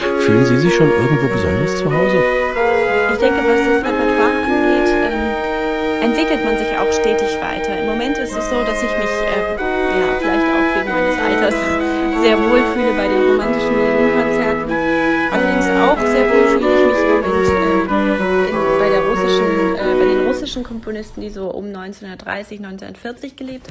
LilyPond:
<<
  \new Staff \with { instrumentName = "trumpet" } { \time 4/4 \tempo 4 = 94 cis''2. dis''4 | f''4 fis''4 gis''2 | g''1~ | g''4 dis''2 fis''4 |
gis''4 fis''4 e''8 fis''4.~ | fis''4 e''2 gis''4 | fis''4 e''4 d''4 cis''4 | b'4 cis''2 b'4 | }
  \new Staff \with { instrumentName = "viola" } { \time 4/4 gis'4 ais'2 b'4~ | b'4 ais'4 gis'4 ais'4~ | ais'1~ | ais'4 c''2 b'4~ |
b'2. cis''4 | b'8 fis'8 gis'2 b'4~ | b'8 ais'8 gis'4 fis'8 gis'8 ais'4 | b'2 ais'4 fis'4 | }
  \new Staff \with { instrumentName = "viola" } { \time 4/4 f'2 fis'2 | gis'4 cis'4 dis'4 f'4 | dis'1~ | dis'2 gis'4 fis'4 |
e'4 dis'4 e'2 | dis'4 b2 e'4 | cis'4 b8 cis'8 d'8 e'8 fis'8 e'8 | d'8 fis'8 g'4 fis'8 e'8 dis'4 | }
  \new Staff \with { instrumentName = "bassoon" } { \time 4/4 cis'4 ais4 fis4 b4 | ais8 gis8 ais4 c'4 d'4 | dis'2 dis2~ | dis4 gis2 dis'4 |
e'4 b8 a8 gis4 a4 | b4 e2. | fis4 gis8 ais8 b4 fis4 | g8 fis8 e4 fis4 b,4 | }
>>